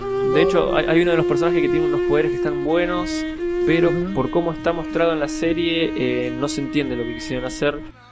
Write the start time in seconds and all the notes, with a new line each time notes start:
0.00 G4
0.67 F4
2.68 D#4
3.38 F4
4.06 D#4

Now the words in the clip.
de no, hecho, no. hay, hay uno de los personajes que tiene unos poderes que están buenos, pero por cómo está mostrado en la serie, eh, no se entiende lo que quisieron hacer.